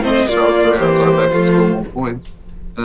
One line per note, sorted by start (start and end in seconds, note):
0.00 0.26 A3
0.00 0.28 C4
0.00 0.28 C5
0.00 0.27 D#5
0.27 1.30 A#3
0.27 0.80 A#3
0.27 0.78 F4
0.27 0.78 D5
0.78 1.31 E3
0.78 1.29 G4
0.78 1.81 C5
1.30 1.83 F3
1.30 1.83 A3
1.30 1.81 F4